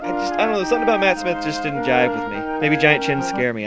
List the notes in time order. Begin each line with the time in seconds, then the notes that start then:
0.00 D4 F4 A#4 F5
0.29 G#4
0.57 D#4 G4 G5
1.15 G#3 C5 F5
1.72 A#3 D4 A#4
2.30 D#3 D#4 G5
2.59 G#4 F5
2.86 C#4 A#4 G5
3.16 F3
3.31 G3